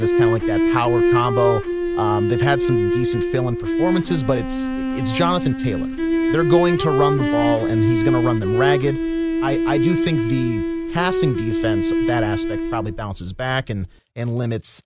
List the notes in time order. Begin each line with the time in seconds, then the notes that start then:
0.00 F4
0.41 E4
0.84 F4
1.23 G4
1.64 F4
3.64 E4
4.05 C4
5.98 E4
6.38 F4
6.78 G4
7.18 D4
7.60 E4
8.41 F#4
8.82 E4
10.95 F#4
11.34 E4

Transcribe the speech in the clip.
It's kind of like that power combo. Um, they've had some decent fill-in performances, but it's it's Jonathan Taylor. They're going to run the ball, and he's going to run them ragged. I I do think the passing defense that aspect probably bounces back and and limits